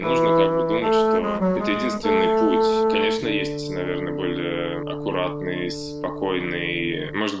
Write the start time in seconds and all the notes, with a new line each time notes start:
0.01 E3
0.81 A3
1.21 G#3
1.39 F#3
1.58 G#3
2.03 A3
3.19 D3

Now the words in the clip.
нужно как бы думать, что это единственный путь. Конечно, есть, наверное, более аккуратный, спокойный может